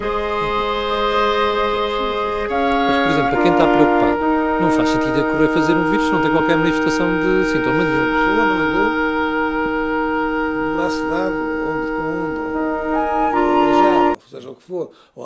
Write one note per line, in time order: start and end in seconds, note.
0.00 2.49 G#3
0.00 3.32 G#4
0.00 2.48 C5
0.00 2.49 D#5
2.48 3.32 C#4
2.48 3.32 C#5
2.48 4.12 F5
3.32 4.18 D4
3.32 4.15 F4
3.32 14.15 A#4
4.12 13.33 D#4
4.12 12.87 G5
4.20 5.80 D#4
5.80 12.46 D#3
12.53 13.31 D#4
12.93 13.32 G#5
13.31 14.15 D4
13.31 14.15 F4
13.31 14.15 A#5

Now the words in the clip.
O inconveniente é, é, é, o que é possível fazer. Mas, por exemplo, para quem está preocupado, não faz sentido é correr fazer um vírus se não tem qualquer manifestação de sintoma nenhum. Se a pessoa não andou de braço dado, ombro com ombro, andou a beijar, ou seja o que for, ou